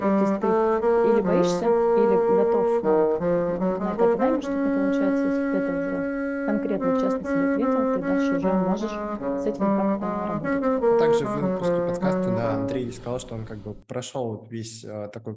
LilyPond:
\new Staff \with { instrumentName = "bassoon" } { \time 4/4 \tempo 4 = 150 g4 a4 ais4 f4 | ais2. dis4 | f4 fis8 gis8 ais8 c'8 cis'4~ | cis'1~ |
cis'4 c'4 cis'4 c'4 | cis'4 fis4 gis4 cis4 | g4 gis4 cis'8 c'8 ais4 | gis8 fis8 f4 fis4 cis4 | }